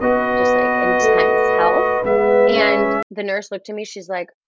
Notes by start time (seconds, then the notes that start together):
0.00 B3 F#4 B4 D#5
1.00 A3
2.04 G#3 B3 E5
2.52 C#4